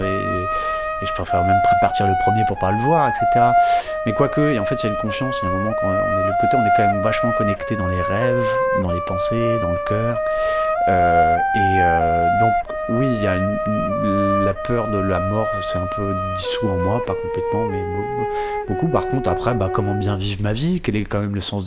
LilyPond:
\new Staff \with { instrumentName = "flute" } { \time 4/4 \tempo 4 = 95 dis''2 f''4 fis''4 | gis''4 f''4 dis''2 | cis''4 dis''4 f''4 dis''4 | cis''4 c''4 d''2 |
dis''4 f''4 g''4 f''4 | dis''2 d''4 dis''4~ | dis''2 b'4 ais'4 | gis'4. fis'2~ fis'8 | }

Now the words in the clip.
Et, et, je préfère même partir le premier pour pas le voir, etc. Mais quoique, et en fait, il y a une confiance. Il y a un moment, quand on est de l'autre côté, on est quand même vachement connecté dans les rêves, dans les pensées, dans le cœur. Euh, et euh, donc, oui, il y a la peur de la mort, c'est un peu dissous en moi, pas complètement, mais beaucoup. Par contre, après, bah, comment bien vivre ma vie, quel est quand même le sens